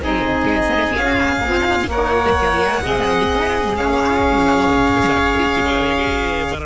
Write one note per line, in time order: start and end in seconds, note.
0.00 0.94 C4
0.00 0.93 D#4
0.00 1.89 G#4
0.00 0.95 D#5
0.93 1.40 C#4
0.93 1.42 C#4
0.93 1.89 F5
1.42 1.87 C4
1.42 1.87 F4
1.87 2.80 A#3
1.87 2.81 A#4
1.87 2.82 C#5
1.87 3.76 F#5
2.82 3.77 C4
2.82 6.55 G#4
2.82 3.76 D#5
3.76 6.55 C#4
3.76 6.55 C#5
3.76 6.55 F5